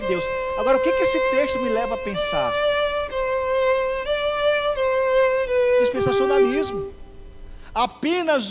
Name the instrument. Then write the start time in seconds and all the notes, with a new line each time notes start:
violin
0.00 C5
2.13 D5
3.10 C5
4.05 D5
4.75 C5
5.47 B4
5.94 G4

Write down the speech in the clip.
Deus. Agora, o que, que esse texto me leva a pensar? Dispensacionalismo. Apenas